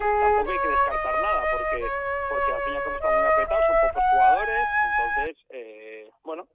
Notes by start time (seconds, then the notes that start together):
0.00 G#4
0.45 C#5
0.90 D#5
1.80 C#5
3.00 D#5
3.47 E5
3.94 F#5
4.35 G#5